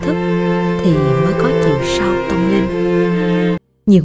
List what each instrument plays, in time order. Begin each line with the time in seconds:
0.00 cello F3, viola F4, violin A4 C5
0.91 cello E3, violin G4, viola G4
1.36 violin A4
1.77 cello C3, viola F4, violin A#4
2.26 viola E4
2.67 cello F3, viola F4, violin A4
3.12 viola D#4